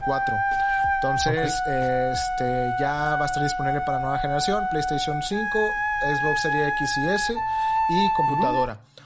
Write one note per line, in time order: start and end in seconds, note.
0.00 1.33 G5
1.34 5.31 F#5
5.31 7.31 G#5
7.34 8.67 A5